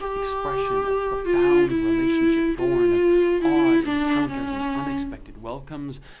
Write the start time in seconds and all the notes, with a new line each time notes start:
0.00 G4
1.25 F4
1.69 E4
2.58 F4
3.41 E4
3.85 D4
4.28 C#4